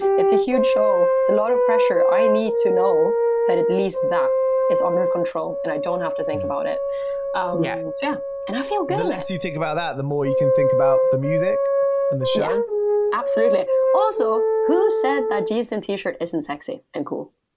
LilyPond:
\new Staff \with { instrumentName = "horn" } { \time 4/4 \tempo 4 = 123 g'4 c''2 b'4 | c''4 ais'2. | c''2. cis''4~ | cis''1~ |
cis''1~ | cis''4 c''2 cis''4~ | cis''4 c''8 ais'8 gis'4 cis''4 | c''4 a'2. | }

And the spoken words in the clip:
It's a huge show. It's a lot of pressure. I need to know that at least that is under control and I don't have to think about it. Um, Yeah. yeah. And I feel good. the less you think about that the more you can think about the music and the show Yeah, absolutely. Also, who said that jeans and t-shirt isn't sexy and cool?